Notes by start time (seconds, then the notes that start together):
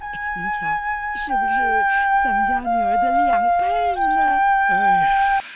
0.00 G#5
1.28 G5
2.63 F5
3.94 G5